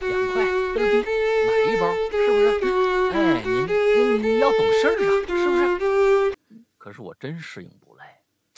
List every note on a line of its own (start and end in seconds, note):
0.01 0.77 F#4
0.77 1.03 G#4
1.05 2.10 A4
2.11 2.61 G#4
2.61 3.13 F#4
3.13 3.39 E4
3.44 3.67 F#4
3.67 4.20 G#4
4.22 4.97 A4
4.97 5.23 G4
5.28 5.79 F4
5.79 6.32 G4